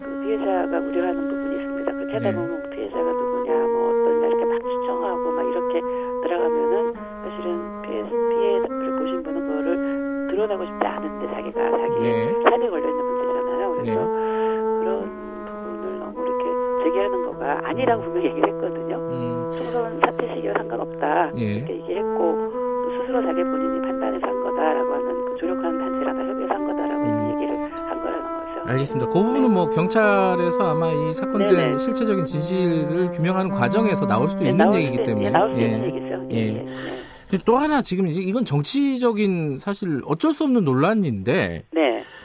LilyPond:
\new Staff \with { instrumentName = "bassoon" } { \time 4/4 \tempo 4 = 52 cis'2~ cis'8 b8 ais4 | b4. ais8 gis4 ais8 c'8 | cis'4 gis4 ais4 b4 | a4 gis4 b4 e4~ |
e2. a8 b8 | c'4 b4 c'4 d'4 | e'4 a4 b4 c'4 | f4 g4 c2 | }